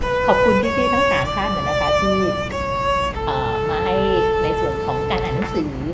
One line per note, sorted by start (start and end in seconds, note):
0.02 0.62 B4
0.62 1.24 C#5
1.24 2.49 D5
2.51 3.13 C#5
3.14 5.62 A4